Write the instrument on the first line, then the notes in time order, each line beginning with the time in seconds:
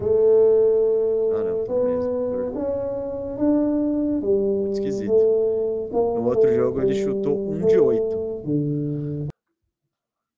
tuba
0.00 A3
1.67 B3
2.55 C#4
3.37 D4
4.21 G3
5.06 A3
5.92 A#3
6.33 A3
6.76 G3
7.61 A3
8.44 D3